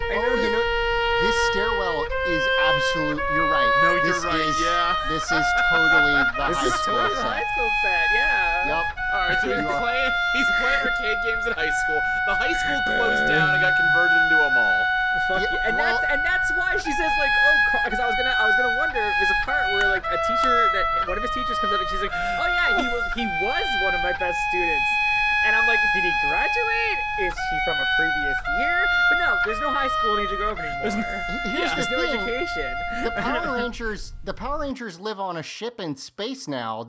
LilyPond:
\new Staff \with { instrumentName = "oboe" } { \time 4/4 \tempo 4 = 57 ais'2 c''4 cis''4 | dis''4 f''4 dis''4 gis''4~ | gis''8 fis''8 f''2 fis''4~ | fis''1 |
gis''4 fis''4 gis''8 fis''8 e''4 | dis''4 f''4 g''4 gis''4~ | gis''2 fis''4 f''4 | dis''4 f''2. | }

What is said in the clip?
I oh, noticed- you know, this stairwell is absolute. You're right. No, you're right, is- yeah. this is totally the This high is school totally the set. high school set. Yeah. Yep. All right, so he's playing. He's playing arcade games in high school. The high school closed down and got converted into a mall. Fuck Yeah, yeah, and well- that's and that's why she says like, oh, because I was gonna, I was gonna wonder. There's a part where like a teacher that one of his teachers comes up and she's like, oh yeah, he was, he was one of my best students, and I'm like, did he graduate? Is she from a previous year? But no, there's no high school in Angel Grove anymore. Here's Yeah. the There's no thing. education. The Power Rangers, the Power Rangers live on a ship in space now.